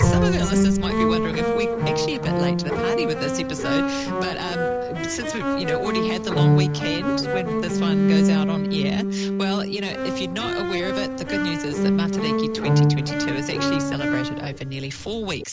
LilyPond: \new Staff \with { instrumentName = "double bass" } { \time 4/4 \tempo 4 = 133 f4 g4 a4 ais4 | dis4 f4 ais4 c'4 | cis'4 fis4 b4 e'8 dis'8 | cis'8 b8 a4 d4 d'8 cis'8 |
b8 a8 g2.~ | g2 c'4 f'4 | c'4 d'4 g4 a4 | d4 d'4 cis'4 d'4 | }